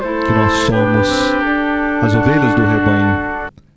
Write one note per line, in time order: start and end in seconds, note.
0.00 0.72 A3
0.00 0.73 E4
0.00 0.70 A4
0.00 0.70 C5
0.70 1.07 B3
0.70 3.49 D4
0.70 2.10 G4
0.70 1.40 B4
1.07 1.42 C4
1.40 3.49 D4
1.40 3.49 A4
2.11 3.49 F#4